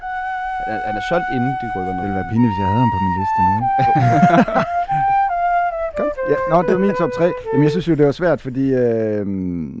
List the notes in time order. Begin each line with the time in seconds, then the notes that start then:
0.00 F#5
2.36 A#5
3.17 A5
3.60 G5
4.00 F5
4.44 E5
4.64 F5
4.87 G5
5.29 F5
5.71 E5
5.93 D5
6.16 C5
6.59 B4
7.43 A4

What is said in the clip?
Han er, han er solgt, inden de rykker ned. Det ville være pinligt, hvis jeg havde ham på min liste nu, ikke? Kom. Ja, nå, det var min top 3. Jamen, jeg synes jo, det var svært, fordi øh,